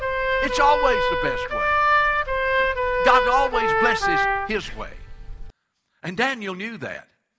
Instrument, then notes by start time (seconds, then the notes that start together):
oboe
0.00 C5
0.48 B4
1.50 D5
2.26 C5
2.75 B4
3.51 A4
4.00 G4